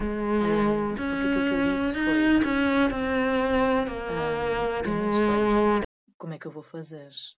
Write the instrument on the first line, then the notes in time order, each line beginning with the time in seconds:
cello
0.00 G#3
0.97 C#4
1.94 D#4
2.44 C#4
2.90 C4
3.87 A#3
4.84 G#3